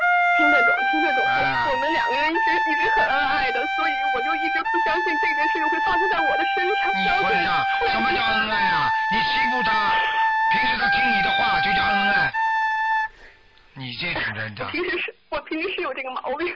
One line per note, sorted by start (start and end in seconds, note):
0.00 0.77 F5
0.77 1.52 G5
1.52 2.29 A#5
2.33 3.08 A5
3.08 4.62 G5
4.64 6.16 A5
6.16 8.47 G5
8.49 10.79 A5
10.79 12.32 G5
12.32 13.09 A5